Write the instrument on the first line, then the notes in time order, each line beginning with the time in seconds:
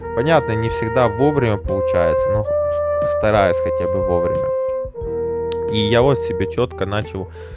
horn
0.00 A#4
1.66 C5
2.44 D5
3.28 C5
4.94 A#4